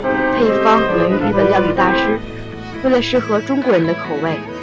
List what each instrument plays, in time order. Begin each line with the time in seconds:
0.00 bassoon C3, clarinet D#4, oboe G4, flute C5
0.43 bassoon C4, clarinet G4, oboe C5, flute D#5
0.87 bassoon F3, clarinet G#4, flute D5
1.07 clarinet D4, oboe B4, flute D#5
1.20 oboe A4, flute F5
1.30 bassoon G3, clarinet G4, oboe B4, flute D5
1.54 clarinet F4
1.73 bassoon C3, clarinet E4, oboe G4, flute C5